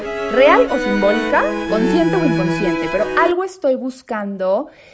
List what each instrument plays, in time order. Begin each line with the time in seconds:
0.00 cello C#4, viola C#4, violin G#4 E5
0.67 cello B3, viola D#4, violin B4 F#5
1.00 cello A3
1.32 cello G#3, viola E4, violin G#5
1.67 cello F#3, violin A4
2.00 cello E3, violin B4
2.64 cello E4
2.99 cello D#4, viola F#4